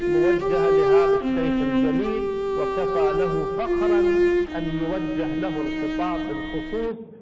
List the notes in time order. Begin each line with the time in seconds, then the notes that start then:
0.00 F4
0.40 G4
1.21 C4
2.03 G4
3.65 F4
4.47 D#4